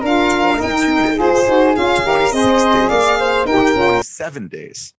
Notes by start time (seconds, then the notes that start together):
0.00 D4 F4 A#4 F5
0.55 D#4 G5
0.62 D#4
1.16 F4 G#4 C5
1.46 D#4 F#4
1.74 C#4 F4 F5
2.02 G4 A#4
2.32 C4 G#4 C5 D#5
2.88 A#3 D5 F5
3.19 C5
3.45 D#4 G4 A#4 G5
3.74 C#4 F4